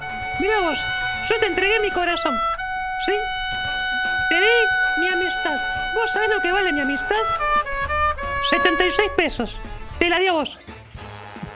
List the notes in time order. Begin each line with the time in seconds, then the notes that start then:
0.00 F#5
2.08 E5
2.57 F#5
7.16 E5
7.38 D5
7.64 C#5
7.88 D5
8.16 C#5